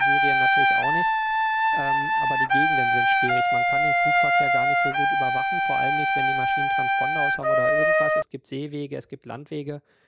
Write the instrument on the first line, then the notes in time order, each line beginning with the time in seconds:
trumpet
0.00 G5
0.82 A5
2.49 G5
3.28 F5
4.93 G5
7.42 D#5